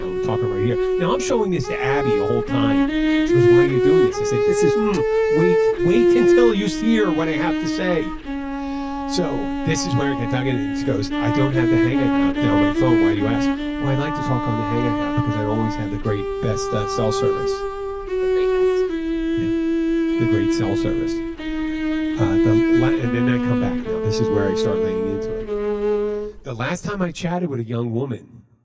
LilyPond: \new Staff \with { instrumentName = "viola" } { \time 4/4 \tempo 4 = 73 fis'2 gis'4 cis'8 dis'8 | f'8 fis'8 gis'4 a'4 f'4 | dis'2 cis'2~ | cis'4. d'8 e'8 cis'8 d'8 e'8 |
cis'8 d'2. g'8~ | g'2 fis'4 e'4~ | e'2 dis'4 e'4 | b4 a2 gis4 | }